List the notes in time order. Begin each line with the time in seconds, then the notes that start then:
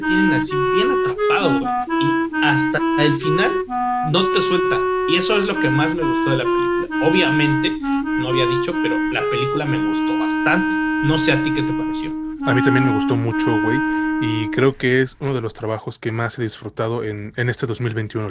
0.00 D#4
0.47 F#4
1.15 G#4
1.39 C#4
1.62 B3
1.87 E4
2.29 D#4
2.75 E4
3.19 F#4
3.66 B3
4.12 F#4
5.50 D#4
5.97 E4
6.41 F4
6.87 D#4
7.79 C#4
8.02 D#4
8.26 F4
8.68 D#4
9.15 G#4
9.62 D#4
12.37 C#4
13.27 D#4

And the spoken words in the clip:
tienen así bien atrapado, güey. Y hasta el final no te suelta. Y eso es lo que más me gustó de la película. Obviamente, no había dicho, pero la película me gustó bastante. No sé a ti qué te pareció. A mí también me gustó mucho, güey, y creo que es uno de los trabajos que más he disfrutado en, este 2021,